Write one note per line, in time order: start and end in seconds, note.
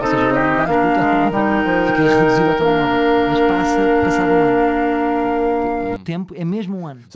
0.00 0.65 C4
0.00 0.65 D#4
0.00 0.33 A4
0.00 0.65 D#5
0.34 0.66 G4
0.65 0.99 A#3
0.65 1.31 D4
0.65 5.96 A#4
0.65 1.30 F5
0.99 1.31 G#3
1.31 1.63 G3
1.31 2.60 D#4
1.31 2.61 G5
1.64 1.96 F3
1.99 2.58 D#3
2.58 5.96 A#3
2.58 5.96 D4
2.58 5.96 F5